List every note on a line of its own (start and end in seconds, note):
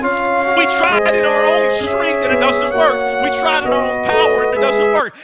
0.00 0.89 C#4
0.00 0.46 F4
0.00 0.91 C#5
0.00 0.91 F5
0.46 0.91 F#4
0.89 1.80 G#3
0.89 2.73 G#4
0.89 1.80 C5
0.89 1.82 D#5
1.80 2.25 C#4
1.80 3.62 C#5
1.80 2.71 E5
2.29 2.71 B3
2.71 3.62 A#3
2.71 4.55 F#4
2.71 3.62 F#5
3.64 4.09 B3
3.64 5.00 B4
3.64 4.55 D#5
4.10 4.55 A3
4.55 5.00 G#3
4.55 5.00 G#4
4.55 5.00 E5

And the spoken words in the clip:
We tried in our own strength and it doesn't work. We tried in our own power and it doesn't work.